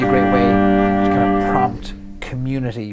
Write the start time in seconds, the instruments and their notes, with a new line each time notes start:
0.00 cello G2, clarinet A#3, viola D4, trumpet G4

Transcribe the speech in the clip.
a great way to kind of prompt community